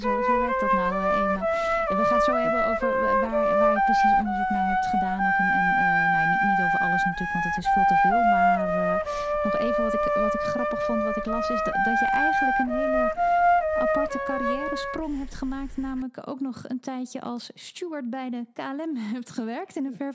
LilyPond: \new Staff \with { instrumentName = "flute" } { \time 4/4 \tempo 4 = 128 b'4 c''4 d''4 e''4 | d''4 e''4 c''4 d''4 | g''4 fis''2 g''4~ | g''2.~ g''16 gis''8.~ |
gis''16 g''4 f''4 dis''4 d''8.~ | d''1 | dis''4 g''2 dis''4 | f''4 dis''4 cis''2 | }